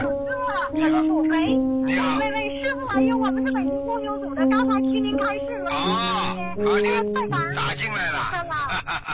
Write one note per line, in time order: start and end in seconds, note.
0.00 0.72 C#4
0.72 1.45 D#4
1.46 2.15 C4
2.15 2.88 C#4
2.93 3.64 C4
3.64 4.37 C#4
4.37 5.10 C4
5.12 5.83 C#4
5.83 6.57 F#3
6.57 7.28 G#3
7.28 8.02 C#3